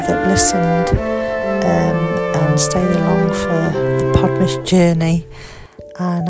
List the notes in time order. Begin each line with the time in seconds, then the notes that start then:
0.00 D4 F4 A4 F5
0.48 G4 B4
0.94 A3 A4 C5 E5
1.41 G3
1.87 F3 D5
2.33 D3
2.78 G3 G4 B4
3.27 F4
3.71 C3 E4 G4 C5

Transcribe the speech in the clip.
that listened um, and stayed along for the Podmas journey. And